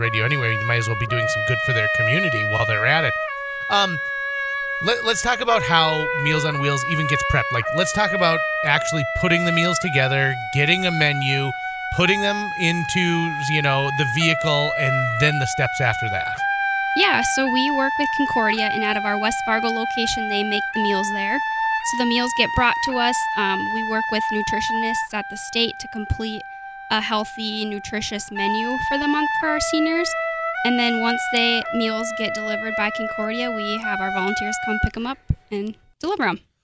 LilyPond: \new Staff \with { instrumentName = "trumpet" } { \time 4/4 \tempo 4 = 55 cis''4 dis''2 cis''4~ | cis''4 b'4 cis''4 dis''4 | e''4 fis''2 gis''4~ | gis''4 e''4 fis''4 g''4 |
a''4 g''2 a''4 | ais''4 a''2 g''4~ | g''2 a''4 e''4 | fis''4 e''2 fis''4 | }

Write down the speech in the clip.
radio anyway. You might as well be doing some good for their community while they're at it. Um, let, let's talk about how Meals on Wheels even gets prepped. Like, let's talk about actually putting the meals together, getting a menu, putting them into you know the vehicle, and then the steps after that. Yeah, so we work with Concordia, and out of our West Fargo location, they make the meals there. So the meals get brought to us. Um, we work with nutritionists at the state to complete a healthy, nutritious menu for the month for our seniors. And then once the meals get delivered by Concordia, we have our volunteers come pick them up and deliver them.